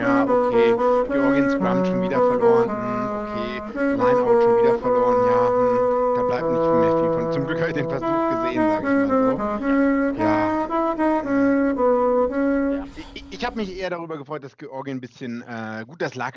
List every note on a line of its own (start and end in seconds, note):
0.00 0.25 C#4
0.25 0.51 B3
0.51 0.76 A#3
0.76 1.03 B3
1.08 1.59 C#4
1.59 2.12 F#3
2.12 2.39 B3
2.39 2.66 A#3
2.66 3.73 G#3
3.73 3.97 C#4
3.97 4.24 B3
4.24 4.78 A#3
4.81 6.37 B3
6.37 7.98 E3
8.00 8.53 E4
8.54 8.81 D#4
8.81 9.07 C#4
9.07 9.34 C4
9.37 9.59 G#3
9.59 10.12 C#4
10.17 10.69 D#4
10.69 10.96 E4
10.97 11.24 D#4
11.24 11.75 C#4
11.75 12.28 B3
12.28 12.82 C#4